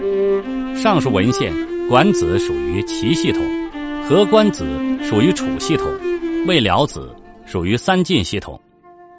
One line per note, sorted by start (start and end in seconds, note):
0.00 0.41 G3
0.43 1.26 C4
1.26 1.47 G4
1.49 1.67 E4
1.67 2.87 F4
2.87 3.69 E4
3.73 4.56 D4
4.56 4.97 C4
4.98 5.37 D4
5.37 5.57 C4
5.60 6.00 G4
6.00 6.21 F4
6.21 6.62 E4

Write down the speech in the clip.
上述文献，管子属于齐系统。何官子属于楚系统，魏辽子属于三晋系统。